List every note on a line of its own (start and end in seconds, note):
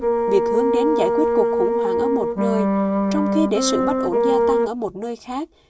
0.00 2.35 A#3
2.35 3.52 G3
3.52 4.11 C4
4.11 4.67 A#3